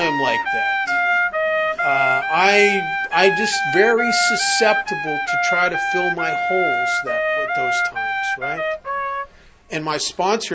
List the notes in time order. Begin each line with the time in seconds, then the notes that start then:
0.00 A#5
0.45 G5
0.87 F5
1.32 D#5
1.77 F5
2.21 G5
3.10 G#5
3.51 G5
3.97 F5
4.39 G5
4.85 G#5
5.07 G5
5.27 F5
5.72 G5
6.18 F5
7.05 D#5
7.47 F5
7.94 G5
8.40 F5
8.56 D#5
8.84 C#5